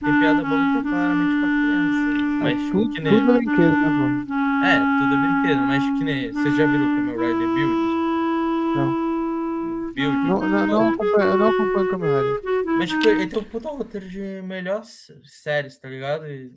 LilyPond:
\new Staff \with { instrumentName = "clarinet" } { \time 4/4 \tempo 4 = 145 d'4 cis'4 d'2~ | d'2.~ d'16 cis'8.~ | cis'16 d'2 cis'4.~ cis'16~ | cis'2.~ cis'16 d'8.~ |
d'4~ d'16 e'2~ e'8.~ | e'1 | cis'4 dis'4 e'8 gis'8 fis'4~ | fis'4 gis'4 fis'8 e'8 dis'4 | }